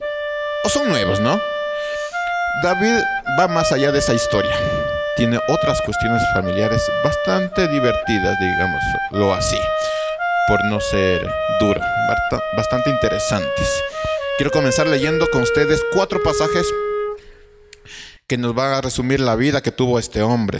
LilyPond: \new Staff \with { instrumentName = "clarinet" } { \time 4/4 \tempo 4 = 112 d''1 | f''4 g''4 f''8 dis''8 d''4~ | d''2 dis''4 f''4 | d''2 dis''4 g''4~ |
g''4 dis''2 f''4 | cis''4 dis''4 f''4 dis''4~ | dis''4 cis''4 dis''8 cis''8 c''4 | ais'2 gis'2 | }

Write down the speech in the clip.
o son nuevos, ¿no? David va más allá de esa historia. Tiene otras cuestiones familiares bastante divertidas, digámoslo así por no ser duro, bastante interesantes. Quiero comenzar leyendo con ustedes cuatro pasajes que nos van a resumir la vida que tuvo este hombre.